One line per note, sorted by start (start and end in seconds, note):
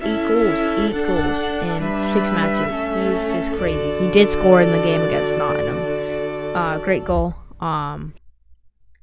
0.00 0.90 C#4
0.00 0.91 E4
0.00 1.80 A4
0.00 0.90 E5
0.92 1.79 D4
0.92 2.69 D4
0.92 1.81 F#5
1.79 2.68 G3
1.79 2.70 B4
1.79 3.58 E5
2.69 3.58 A3
2.69 3.59 C#4
2.69 7.18 A4
3.58 7.16 D3
3.58 7.18 F#4
3.58 7.16 D5